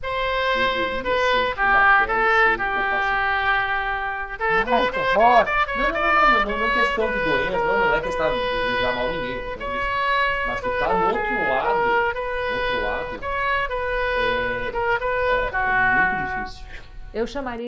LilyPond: \new Staff \with { instrumentName = "oboe" } { \time 4/4 \tempo 4 = 116 c''2 b'4 g'4 | a'4 g'2.~ | g'8 a'8 b'8 c''8 cis''8 d''8 cis''8 d''8~ | d''8 cis''4 b'4 ais'4 b'8~ |
b'2~ b'8 cis''4.~ | cis''8 b'8 a'8 gis'4 ais'4 b'8~ | b'4. cis''4 b'4.~ | b'8 ais'8 b'4 fis'2 | }